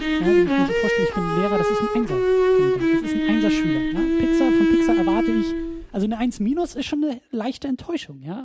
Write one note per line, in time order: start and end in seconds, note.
0.00 0.23 D#4
0.23 0.46 F4
0.46 0.68 C#4
0.68 1.12 A#4
1.12 2.05 G#4
2.09 2.78 F#4
2.79 3.03 E4
3.03 3.95 D#4
3.95 5.81 E4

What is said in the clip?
ja, wenn ich mir so vorstelle, ich bin Lehrer, das ist ein Einser-Kandidat, das ist ein Einser-Schüler, ja. Pixar, von Pixar erwarte ich, also eine 1 minus ist schon eine leichte Enttäuschung, ja.